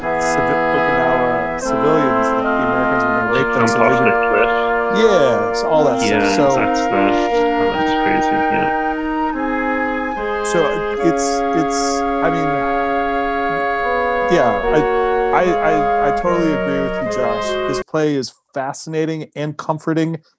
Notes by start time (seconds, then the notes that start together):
0.00 E3 B3 G#4 E5
1.60 A3 C4 E4 C5
2.41 F4 D#5
3.25 A#3 D5
5.70 C4 F5
6.08 D4 A#4
6.49 C4 D#4
6.88 D4 F4
7.30 A#3 D4
7.72 D#4 G5
8.96 A#5
9.32 C4 G#4 G#5
10.15 G#3 G#4 C5
10.96 C#4 C#5 F5
13.82 B3
14.60 A#3 F#4 F#5
15.40 G#3 G#4 F5
16.22 F#3 A#4 D#5
17.04 G#3 G#4 C5
17.43 F#4